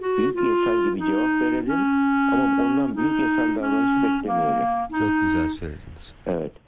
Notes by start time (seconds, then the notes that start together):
0.00 F#4
0.33 F4
0.96 D#4
1.65 C#4
2.93 D#4
3.58 C#4
4.24 A#3
4.89 D#4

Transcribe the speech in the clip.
büyük insan gibi cevap verelim ama ondan büyük insan davranışı beklemeyelim. Çok güzel söylediniz. Evet.